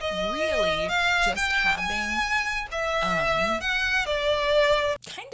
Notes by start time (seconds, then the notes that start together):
0.00 D#5
0.88 F5
1.36 G5
1.77 G#5
2.71 E5
3.60 F#5
4.05 D5